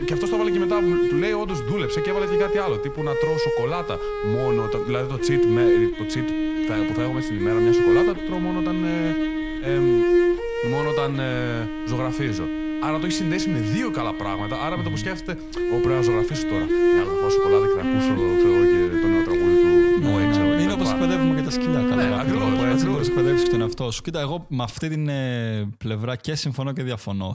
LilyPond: \new Staff \with { instrumentName = "viola" } { \time 4/4 \tempo 4 = 81 f'2 gis'2 | ais'4 gis'2 f'4 | dis'2 f'4 dis'4~ | dis'4 f'4 ais'4 dis'4~ |
dis'1~ | dis'4 f'4 dis'8 f'8 g'4 | c'8 f'4 e'8 f'4 d'4 | c'4 b4 c'4 f'4 | }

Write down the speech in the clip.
Και αυτός το έβαλε και μετά, του λέει: Όντως δούλεψε και έβαλε και κάτι άλλο. Τύπου να τρώω σοκολάτα μόνο όταν. Δηλαδή το cheat, με, το cheat θα- που θα έχω μέσα στην ημέρα μια σοκολάτα, το τρώω μόνο όταν. Ε, ε, μόνο όταν ε, ζωγραφίζω. Άρα το έχεις συνδέσει με δύο καλά πράγματα. Άρα με το που σκέφτεται, Ω, πρέπει να ζωγραφίσω τώρα. Ναι, αλλά θα φάω σοκολάτα και θα ακούσω ξέρω εγώ, και το νέο τραγούδι του Ναι, Noé, ναι. ξέρω εγώ, Είναι κτλ. όπως εκπαιδεύουμε και τα σκυλιά κατά Ναι, κάποιο ακριβώς, τρόπο. Έτσι ακριβώς. μπορεί να εκπαιδεύσει και τον εαυτό σου. Κοίτα, εγώ με αυτή την ε, πλευρά και συμφωνώ και διαφωνώ.